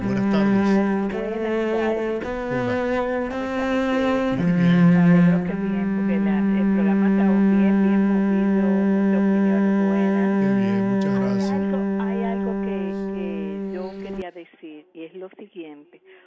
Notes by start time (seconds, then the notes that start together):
0.00 G3
1.12 A3
2.24 B3
3.31 C4
4.37 F3
5.47 G3